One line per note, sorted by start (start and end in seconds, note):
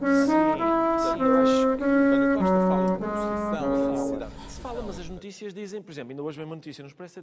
0.00 0.26 C#4
0.26 0.56 D#4
0.58 1.18 E4
1.18 1.78 C4
1.78 2.38 C#4
2.39 2.99 F#3
2.99 3.57 G#3
3.57 4.17 C#3